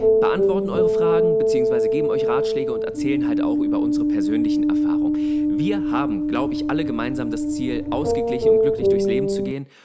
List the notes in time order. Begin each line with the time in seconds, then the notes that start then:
0.00 A3
0.36 G3
0.74 A3
2.93 D4
8.04 A#3
8.40 A3
8.80 G3